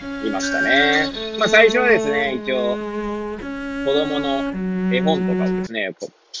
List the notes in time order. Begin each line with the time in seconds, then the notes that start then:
0.01 C#4
1.14 A3
2.25 G#3
3.42 C#4
4.53 F#3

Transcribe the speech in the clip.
いましたね。まあ最初はですね、一応、子供の絵本とかをですね、